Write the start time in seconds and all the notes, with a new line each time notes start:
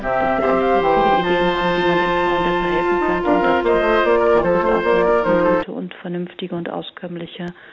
0.00 C3 C4 G4 E5
0.39 C4 G4 C5
0.61 F5
0.80 E3 G5
1.19 F3 F4 A5
2.84 F4
3.00 D#4
3.23 D4 A#4 F5
3.41 C4
3.63 A#3 C5 D#5
3.80 A3
4.04 A#3 D5
4.19 A#4
4.42 F3 A4 C5
4.60 A3 C5
4.83 A#3 D5
5.04 A#4
5.22 F3 D#4 C5
5.43 A4